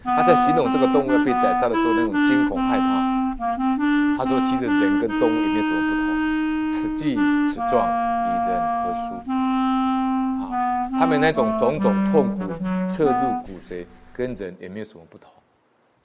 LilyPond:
\new Staff \with { instrumentName = "clarinet" } { \time 4/4 \tempo 4 = 143 b4. c'4 d'8 b4 | e'4 d'4 c'2 | ais8 c'8 d'4 c'4 d'4 | dis'1~ |
dis'4 d'4 ais2~ | ais2 c'2~ | c'4 b4 c'4 a4 | g4. fis16 e16 fis4 b4 | }